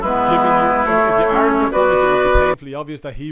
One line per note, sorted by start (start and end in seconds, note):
0.00 0.84 G#3
0.00 1.69 E4
0.00 0.86 B4
0.06 0.86 B3
0.84 1.69 A3
0.84 1.29 A3
0.84 1.70 C#5
1.31 1.71 C#4
1.71 2.54 B3
1.71 2.54 F#4
1.71 2.54 B4
1.71 2.54 D5